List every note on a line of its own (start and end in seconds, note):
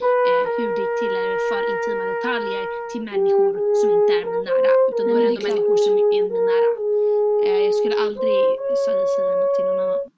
0.00 0.45 B4
0.45 3.08 A#4
3.11 3.54 G4
3.54 4.22 G#4
4.23 4.46 A#4
4.46 4.92 C5
4.92 5.38 A#4
5.39 6.30 G#4
6.30 6.76 A#4
6.76 8.13 G#4
8.15 8.57 C5
8.57 10.06 C#5